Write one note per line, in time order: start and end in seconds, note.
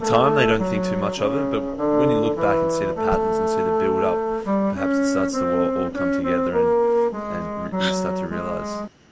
0.00 0.58 A3
0.58 1.16 F#3
1.16 1.75 C#3
1.77 2.35 D3
2.35 2.95 E3
2.95 4.43 A3
4.44 4.74 G3
4.74 5.31 C#4
5.31 5.91 C4
5.94 6.22 C#4
6.22 6.52 C4
6.52 7.11 A#3
7.11 7.70 G#3
7.70 8.29 F#3
8.29 8.88 G#3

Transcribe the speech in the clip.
time they don't think too much of it, but when you look back and see the patterns and see the build up, perhaps it starts to all, all come together and and re- you start to realize.